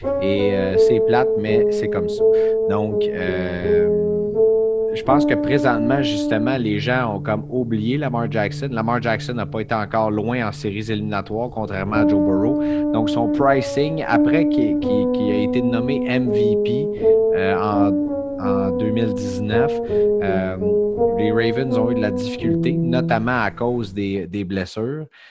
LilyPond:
\new Staff \with { instrumentName = "tuba" } { \time 4/4 \tempo 4 = 83 cis'8 b8 a4 gis4 a4 | gis8 fis8 gis4 a4 d'4~ | d'4 d2.~ | d1~ |
d8 d'2 cis'4 d'8~ | d'8 b2 gis4 a8~ | a8 d'8 cis'8 b4. ais8 gis8 | fis8 gis8 ais4 b4 e4 | }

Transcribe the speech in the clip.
Et euh, c'est plate, mais c'est comme ça. Donc, je pense que présentement, justement, les gens ont comme oublié Lamar Jackson. Lamar Jackson n'a pas été encore loin en séries éliminatoires, contrairement à Joe Burrow. Donc, son pricing, après qui, a été nommé MVP en, en, 2019, les Ravens ont eu de la difficulté, notamment à cause des, blessures.